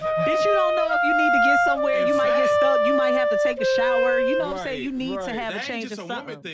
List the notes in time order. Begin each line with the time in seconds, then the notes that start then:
0.00 D#5
0.88 F5
1.75 D5
3.57 C5